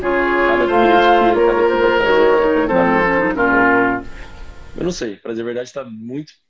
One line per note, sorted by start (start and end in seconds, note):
0.00 0.67 C#3
0.00 2.01 F4
0.00 0.67 G#4
0.00 0.69 C#5
0.67 1.33 A3
0.67 1.33 C5
0.67 1.34 F5
1.33 2.00 A#3
1.33 2.67 A#4
1.33 1.67 C#5
1.68 2.02 C5
2.03 2.70 D#3
2.03 2.36 F#4
2.03 2.68 C#5
2.38 2.68 D#4
2.67 3.35 F3
2.67 3.01 C4
2.67 3.33 A4
2.67 3.35 C5
3.05 3.18 C#4
3.18 3.34 D#4
3.34 4.02 A#2
3.34 4.01 C#4
3.34 4.02 F4
3.34 4.01 A#4